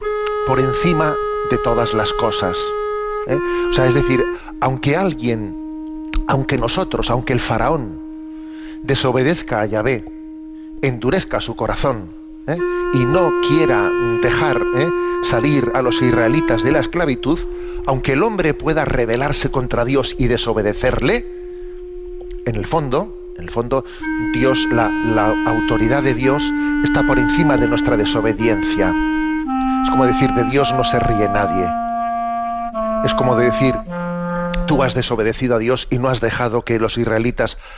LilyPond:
\new Staff \with { instrumentName = "clarinet" } { \time 4/4 \tempo 4 = 55 gis'2. f'4 | dis'1~ | dis'2.~ dis'8 f'8~ | f'2~ f'8 e'4 f'8~ |
f'1~ | f'2 dis'2 | d'2 dis'4 c'4 | ais2 a4 f4 | }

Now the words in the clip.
por encima de todas las cosas. ¿eh? O sea, es decir, aunque alguien, aunque nosotros, aunque el faraón desobedezca a Yahvé, endurezca su corazón ¿eh? y no quiera dejar ¿eh? salir a los israelitas de la esclavitud, aunque el hombre pueda rebelarse contra Dios y desobedecerle, en el fondo, en el fondo, Dios, la, la autoridad de Dios está por encima de nuestra desobediencia. Es como decir, de Dios no se ríe nadie. Es como de decir, tú has desobedecido a Dios y no has dejado que los israelitas